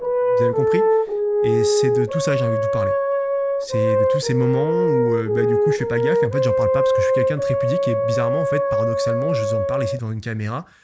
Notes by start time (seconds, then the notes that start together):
0.00 B4
0.53 A4
1.08 G#4
2.08 C#5
3.69 C5
4.22 A#4
5.25 G#4
5.78 A#4
6.31 C5
7.36 C#5